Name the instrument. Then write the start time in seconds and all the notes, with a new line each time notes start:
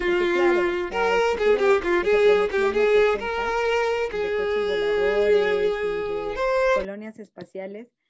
violin
0.00 F4
0.91 A#4
1.38 G#4
1.58 G4
1.83 F4
2.04 G#4
2.51 G4
2.73 G#4
3.19 A#4
4.11 G#4
6.35 C5